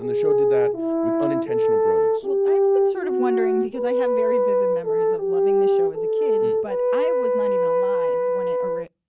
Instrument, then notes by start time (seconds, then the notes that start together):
horn
0.00 G#4
0.73 E4
1.46 A4
2.23 G4
2.94 F#4
3.73 B4
4.84 A4
5.18 G4
5.93 A4
6.67 B4